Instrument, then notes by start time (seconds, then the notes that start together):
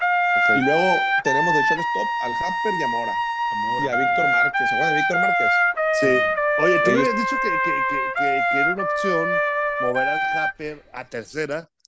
trumpet
0.00 F5
0.60 G5
1.24 A5
1.77 A#5
3.91 F5
4.53 G5
5.12 F5
5.76 D#5
6.35 D5
6.96 C5
8.14 F5
8.77 D5
9.94 G5